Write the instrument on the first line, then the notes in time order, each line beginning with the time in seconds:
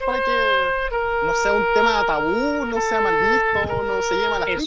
oboe
0.00 C5
0.91 A#4
2.74 A4
3.68 A#4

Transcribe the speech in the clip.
para que no sea un tema tabú, no sea mal visto, no se lleve a las Eso.